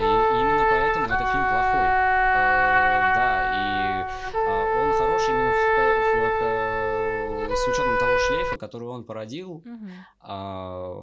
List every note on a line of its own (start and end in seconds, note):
0.00 1.07 A4
1.09 4.30 F#4
4.33 7.49 A4
7.49 8.56 B4